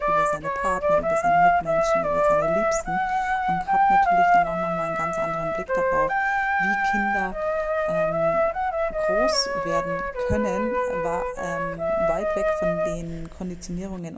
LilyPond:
\new Staff \with { instrumentName = "flute" } { \time 4/4 \tempo 4 = 148 d''4 cis''4 d''8 e''8 f''4 | e''4 d''4 e''4 fis''4~ | fis''4 g''4 f''4 e''4~ | e''2 c''4 g''4~ |
g''2 dis''2 | e''4 fis''8 e''8 dis''4 cis''4~ | cis''4 b'2. | cis''4 e''4 dis''2 | }